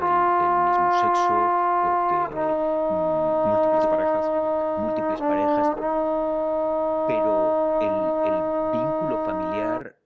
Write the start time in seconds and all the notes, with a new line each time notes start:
0.00 F4
2.31 D#4
5.19 D4
5.77 D#4